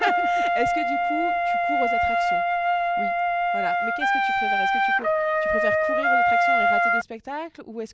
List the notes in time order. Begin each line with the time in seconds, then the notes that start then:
0.00 F5
4.00 G5
5.03 D#5
6.03 F5